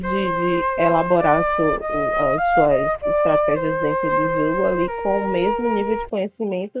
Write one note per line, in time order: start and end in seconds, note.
0.03 1.19 C5
1.19 1.78 D5
1.79 2.37 D#5
2.37 2.67 F5
2.67 2.97 D#5
3.01 3.55 D5
3.55 4.87 C5
4.87 6.06 A#4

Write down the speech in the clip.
de, de elaborar su, as suas estratégias dentro do jogo ali com o mesmo nível de conhecimento